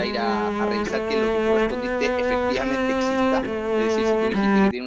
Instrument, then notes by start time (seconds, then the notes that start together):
cello
0.00 G#3
0.88 A3
1.70 B3
2.57 C4
3.45 A3
4.34 G3